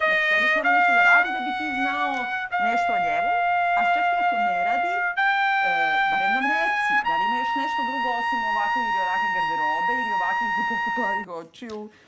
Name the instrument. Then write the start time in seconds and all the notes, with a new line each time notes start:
trumpet
0.00 D#5
0.63 F5
1.23 F#5
2.51 F5
5.16 G5
6.41 G#5
7.04 A#5